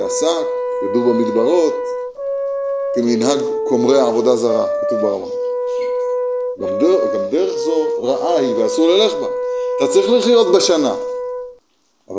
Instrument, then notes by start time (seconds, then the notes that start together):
horn
0.00 B4
2.15 C#5
3.05 A4
4.45 D5
5.19 B4
6.58 C#5
7.32 A#4
8.04 B4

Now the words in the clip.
השק, ידעו במדברות, כמנהג כומרי העבודה זרה, כתוב ברמה. גם, דר, גם דרך זו רעה היא ואסור ללך בה. אתה צריך לחיות בשנה, אבל